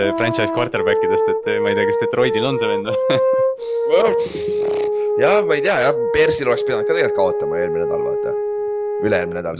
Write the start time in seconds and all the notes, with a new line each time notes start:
0.01 E4
0.73 A4
1.43 A#4
2.16 A4
2.48 A#4
2.84 C5
3.58 A#4
4.30 G#4
5.74 A#4
6.43 G#4